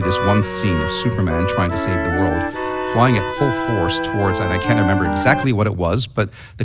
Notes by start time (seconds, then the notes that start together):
0.00 B3 F#4 B4 D5
0.41 F#3 A#4 C#5
1.26 B3 B4 D5
1.66 C#4 E4 A4 E5
2.09 D4 F#5
2.29 E4 G5
2.50 D#4 F#4 B4 A5
3.35 E4 G5
3.75 E3
4.18 A3 C5
4.60 D4 F#5
5.02 G3 A#4 G5
5.25 F#3 C5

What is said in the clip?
this one scene of Superman trying to save the world, flying at full force towards, and I can't remember exactly what it was, but the